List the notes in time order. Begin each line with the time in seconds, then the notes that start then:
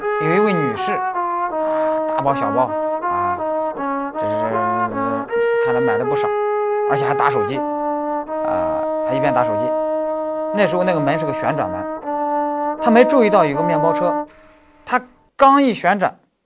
0.00 G#4
0.77 F#4
1.14 F4
1.50 D#4
2.30 C#4
2.66 D#4
3.01 F4
3.38 D#4
3.77 C#4
4.13 D#4
4.52 F4
4.90 C#4
5.28 A#4
6.02 G#4
7.52 D4
8.26 D#4
12.02 D4
12.77 D#4
13.52 D4